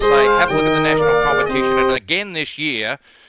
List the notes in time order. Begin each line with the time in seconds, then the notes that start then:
0.00 G#3 G#4 C5 D#5
0.24 F5
0.47 D#3 A#4 D#5 G5
0.98 A#3 D5 F5
1.28 G#4
1.45 C4 C5 D#5
1.51 G4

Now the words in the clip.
say, have a look at the national competition. And again this year,